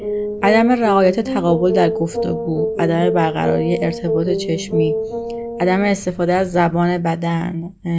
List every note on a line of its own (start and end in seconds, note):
0.00 0.41 G#3
0.41 0.83 A#3
0.83 1.24 G3
1.24 1.46 C4
1.47 1.67 A#3
1.67 2.10 A3
2.14 2.54 A#3
2.54 2.76 A3
2.76 2.97 G3
2.97 3.39 A3
3.42 4.05 A#3
4.05 4.25 A3
4.25 4.68 G3
4.70 5.10 A3
5.10 5.95 A#3